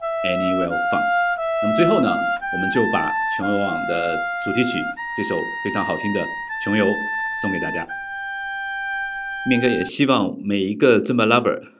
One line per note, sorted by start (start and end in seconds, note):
0.00 0.68 E5
0.69 1.37 F5
1.37 2.04 E5
2.04 2.38 F5
2.40 2.74 G5
2.74 3.41 A5
3.41 4.94 F5
4.96 6.48 A#5
6.48 7.85 A5
7.87 9.89 G5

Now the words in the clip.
，Anywhere fun。那么最后呢，我们就把穷游网的主题曲这首非常好听的《穷游》送给大家。面哥也希望每一个 Zumba lover